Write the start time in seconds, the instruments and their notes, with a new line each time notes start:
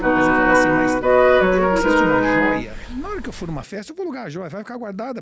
0.00 bassoon B2, clarinet D#4, oboe F#4, flute B4
1.00 bassoon B3, clarinet F#4, oboe B4, flute D#5
1.40 bassoon F#3, flute C#5
1.61 oboe A#4
1.71 clarinet E4
1.81 bassoon G#3, clarinet D#4, flute B4
2.22 oboe G#4